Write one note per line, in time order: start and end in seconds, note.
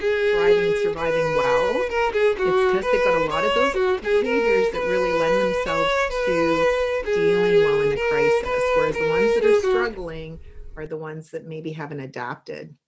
0.00 0.94 G#4
0.97 1.89 B4
1.89 2.12 A#4
2.12 2.36 G#4
2.38 2.81 F#4
2.81 3.28 B4
3.30 3.74 C#5
3.74 3.98 F#4
4.04 4.24 G#4
4.24 4.71 A#4
4.73 5.65 B4
5.65 6.09 C#5
6.09 7.03 B4
7.05 7.96 G#4
7.96 8.42 A#4
8.44 8.91 B4
8.93 9.40 A#4
9.40 9.63 G#4
9.63 9.86 F#4